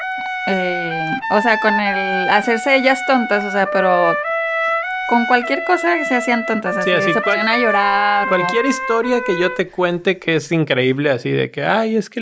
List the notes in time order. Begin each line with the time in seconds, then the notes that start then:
0.00 F#5
0.90 G5
1.21 A5
1.84 G5
2.43 F#5
3.64 D5
4.23 E5
4.83 F#5
5.42 E5
6.65 D5
7.22 E5
7.52 D5
7.81 C5
9.02 B4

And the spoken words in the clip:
Eh, o sea, con el hacerse ellas tontas, o sea, pero con cualquier cosa se hacían tontas así, se ponían a llorar. Cualquier historia que yo te cuente que es increíble, así de que, ay, es que